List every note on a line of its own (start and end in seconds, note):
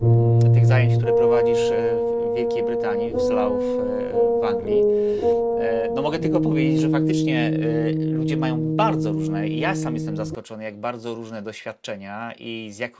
0.00 1.03 A#2
1.03 3.10 A#3
3.12 4.12 B3
4.12 4.64 A#3
4.66 5.17 G#3
5.21 6.17 A#3
6.17 10.31 D#3